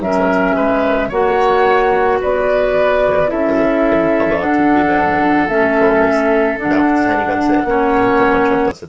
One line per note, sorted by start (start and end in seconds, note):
0.00 0.55 F#3
0.00 1.11 C#4
0.00 0.55 A#4
0.00 1.10 E5
0.55 1.10 G#3
0.55 1.08 B4
1.08 2.20 A#3
1.08 3.27 F#4
1.08 2.17 C#5
1.08 2.20 F#5
2.21 3.31 B3
2.21 3.30 B4
2.21 3.30 D5
3.27 4.39 C#4
3.27 4.36 E4
3.27 7.67 A4
3.27 4.39 E5
4.39 5.48 D4
4.39 5.48 F#5
5.48 6.56 A3
5.48 6.58 C#4
5.48 6.57 E5
6.56 7.64 D4
6.56 7.66 D4
6.56 8.71 F#5
7.64 8.71 A#3
7.64 8.71 C#4
7.64 8.71 C#5